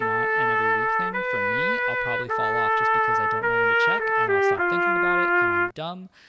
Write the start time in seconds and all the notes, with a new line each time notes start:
0.00 A4
1.13 B4
2.29 A4
3.42 A#4
4.00 A4
4.28 G4
4.58 F4